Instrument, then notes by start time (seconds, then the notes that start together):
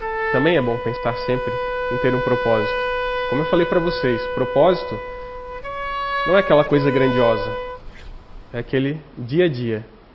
oboe
0.00 A4
0.55 B4
5.62 C#5
6.71 B4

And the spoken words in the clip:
também é bom pensar sempre em ter um propósito. Como eu falei para vocês, propósito não é aquela coisa grandiosa, é aquele dia a dia.